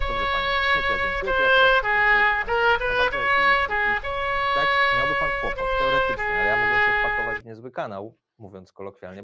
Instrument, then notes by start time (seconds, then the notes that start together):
oboe
0.00 C#5
1.25 C5
1.82 G#4
2.47 A#4
2.79 B4
3.11 C#5
3.69 G#4
4.03 C#5
5.56 C5
6.17 G#4